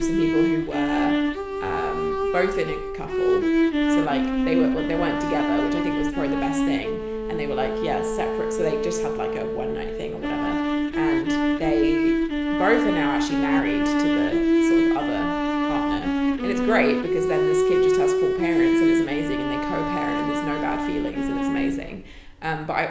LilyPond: \new Staff \with { instrumentName = "viola" } { \time 4/4 \tempo 4 = 88 e'4 d'4 g'2~ | g'8 fis'8 e'8 d'8 c'4 d'4~ | d'4 cis'4 a2~ | a2. d'4 |
e'8 d'8 e'4 d'4. cis'8 | d'4 e'4 d'4. cis'8 | b4 fis'2 e'4 | d'2. cis'4 | }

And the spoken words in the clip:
some people who were um, both in a couple, so like they were they weren't together, which I think was probably the best thing, and they were like yeah separate, so they just had like a one night thing or whatever, and they both are now actually married to the sort of other partner, and it's great because then this kid just has four parents and it's amazing, and they co-parent and there's no bad feelings and it's amazing. Um, but I